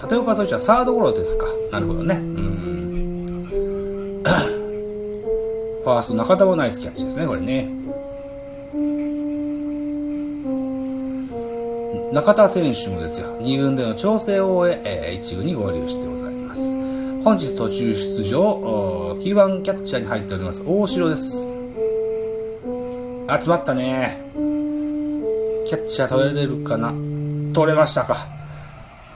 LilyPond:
\new Staff \with { instrumentName = "tuba" } { \time 4/4 \tempo 4 = 69 c'8 b8 a4 e4 f4 | g4 gis4 a4 b4 | c'4 cis'4 d'2 | c'4 ais2.~ |
ais2 b4 c'4 | g1 | c'8 b8 a4 b4 cis'4 | d'4 a4 d2 | }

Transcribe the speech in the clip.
立岡総一はサードゴロですか。なるほどね。うん。ファースト中田もナイスキャッチですね、これね。中田選手もですよ、2軍での調整を終え、え1軍に合流してございます。本日途中出場、おーキーワンキャッチャーに入っております、大城です。集まったね。キャッチャー取られるかな取れましたか。